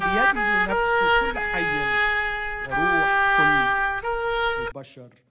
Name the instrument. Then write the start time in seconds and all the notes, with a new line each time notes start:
oboe
0.00 G4
0.34 G#4
0.68 A#4
1.34 G#4
2.70 G4
4.03 A#4